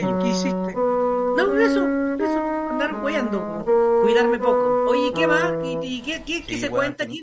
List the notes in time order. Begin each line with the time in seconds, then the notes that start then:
0.00 F#3
0.73 B3
1.45 C#4
2.18 D#4
2.90 G#3
3.65 A#3
4.39 B3
5.13 E3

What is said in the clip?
movido. ¿Qué hiciste? No, eso, eso, andar hueando, po. Cuidarme poco. Oye, ¿qué más? ¿Y, qué, qué, qué se cuenta aquí?